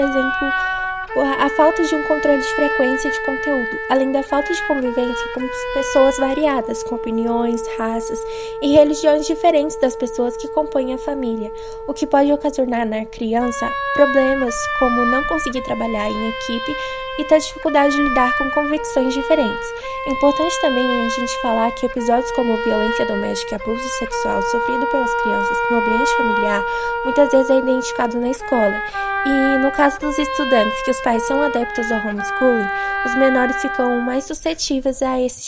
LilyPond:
\new Staff \with { instrumentName = "oboe" } { \time 4/4 \tempo 4 = 56 fis'4 a'2. | gis'8 ais'8 b'4 a'2~ | a'1~ | a'8 cis''4 d''4 c''4.~ |
c''8 d''4 ais'4 c''4.~ | c''8 ais'4. c''8 ais'4.~ | ais'2~ ais'8 gis'8 g'4 | c''4 ais'8 gis'8 g'2 | }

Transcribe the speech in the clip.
exemplo a falta de um controle de frequência de conteúdo, além da falta de convivência com pessoas variadas, com opiniões, raças e religiões diferentes das pessoas que compõem a família, o que pode ocasionar na criança problemas como não conseguir trabalhar em equipe e ter dificuldade de lidar com convicções diferentes. É importante também a gente falar que episódios como violência doméstica e abuso sexual sofrido pelas crianças no ambiente familiar muitas vezes é identificado na escola. E no caso dos estudantes que os pais são adeptos ao homeschooling, os menores ficam mais suscetíveis a esses